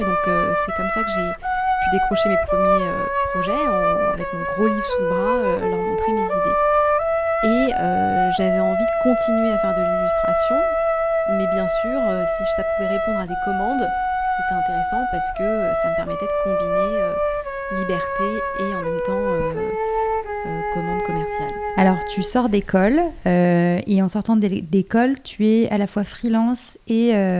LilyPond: \new Staff \with { instrumentName = "flute" } { \time 4/4 \tempo 4 = 86 d''4 e''4 fis''4 e''8 d''8 | cis''4 d''4 cis''4 b'4 | a'4 d''4 e''4 fis''4 | e''1~ |
e''2. fis''4~ | fis''2 e''4 d''4~ | d''4 cis''2 b'4 | a'4 gis'2. | }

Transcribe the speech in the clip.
Et donc c'est comme ça que j'ai pu décrocher mes premiers euh, projets avec mon gros livre sous le bras, euh, leur montrer mes idées. Et euh, j'avais envie de continuer à faire de l'illustration, mais bien sûr, si ça pouvait répondre à des commandes, c'était intéressant parce que ça me permettait de combiner liberté et en même temps commande commerciale. Alors, tu sors d'école et en sortant d'école, tu es à la fois freelance et